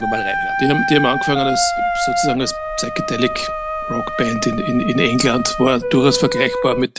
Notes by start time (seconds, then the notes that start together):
0.00 G5
1.33 F5
2.38 D#5
5.80 B4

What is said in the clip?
nochmal reinhören. Die haben, die haben angefangen als sozusagen als Psychedelic Rockband in, in, in England, war durchaus vergleichbar mit